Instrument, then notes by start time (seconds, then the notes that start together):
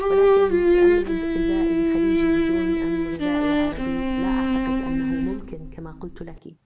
viola
0.00 G4
0.50 F4
1.07 E4
3.19 D4
3.77 C4